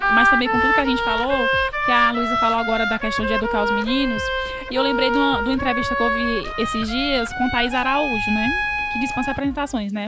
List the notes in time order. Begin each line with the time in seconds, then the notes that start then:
0.00 G4
0.44 A4
0.83 A#4
1.28 C5
1.72 D5
2.13 E5
2.57 F5
3.00 C#5
3.21 C5
3.42 A#4
3.86 C5
4.74 A#4
5.57 C#5
6.43 D#5
6.87 F5
7.30 F#5
7.70 G#5